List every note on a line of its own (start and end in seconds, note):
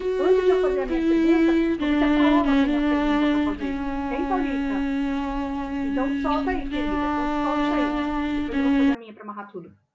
0.00 0.86 F#4
0.89 1.78 E4
1.79 2.44 D4
2.44 2.66 C#4
2.66 3.55 D4
3.60 6.71 C#4
6.71 8.50 D4
8.52 8.95 C#4